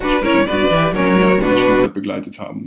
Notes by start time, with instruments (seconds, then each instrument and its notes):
0.00 cello D4, viola D4, violin F#4 B4
0.21 cello C#4, viola E4, violin A#4 C#5
0.46 cello B3, viola F#4, violin B4 D5
0.69 cello E3, viola G4
0.91 cello F#3, viola C#4, violin A#4 C#5
1.19 viola F#4
1.40 cello B2, viola D4, violin F#4 B4